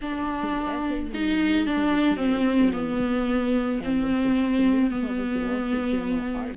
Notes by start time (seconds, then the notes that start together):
0.01 D4
1.14 D#4
1.66 D4
2.17 C4
2.72 B3
3.83 C4
4.90 B3